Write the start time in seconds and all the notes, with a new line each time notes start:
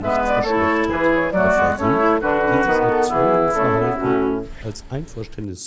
0.00 G#3 B3 B4 E5
0.26 D5
0.42 A3 E4 A4 C#5
0.88 E3 G#4 B4
1.14 C#5
1.31 F#3 A3 F#4 D5
1.55 G#3 B3
1.76 A3 C#4 E4 C#5
1.98 E4
2.20 D3 D4 F#4 B4
2.44 C#4
2.64 D#3 B3
2.88 A4
3.08 E3 E4 G#4
3.53 C#3 A3 A4
3.78 B3
3.96 A2 C#4 F#4